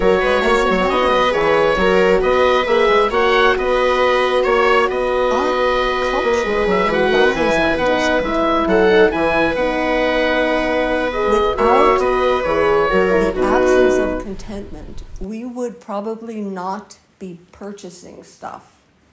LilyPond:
<<
  \new Staff \with { instrumentName = "oboe" } { \time 4/4 \tempo 4 = 135 cis''2 dis''4 cis''4~ | cis''4 dis''4 e''4 fis''4 | dis''2 cis''4 dis''4~ | dis''2. e''8 fis''8~ |
fis''8 gis''4 fis''4 e''4 fis''8~ | fis''8 gis''4 fis''2~ fis''8~ | fis''4 dis''4 e''4 dis''4 | cis''2 b'2 | }
  \new Staff \with { instrumentName = "viola" } { \time 4/4 ais'8 b'8 cis''4. b'4. | ais'4 b'2 cis''4 | b'2 cis''4 b'4~ | b'1~ |
b'2.~ b'8 a'8~ | a'8 b'2.~ b'8~ | b'2 cis''4 b'4~ | b'4 ais'4 fis'2 | }
  \new Staff \with { instrumentName = "horn" } { \time 4/4 fis'2. gis'4 | fis'2 gis'4 fis'4~ | fis'1~ | fis'2~ fis'8 gis'4 fis'8~ |
fis'8 e'4 dis'4 e'4. | dis'8 e'4 dis'2~ dis'8~ | dis'4 gis'4 fis'2 | gis'4 fis'8 e'8 dis'2 | }
  \new Staff \with { instrumentName = "bassoon" } { \time 4/4 fis8 gis8 ais8 fis8 b4 e4 | fis4 b4 ais8 gis8 ais4 | b2 ais4 b4~ | b2 ais8 gis8 fis8 e8 |
dis8 e4 b4 gis4 fis8~ | fis8 e4 b2~ b8~ | b2 ais4 b4 | e4 fis4 b,2 | }
>>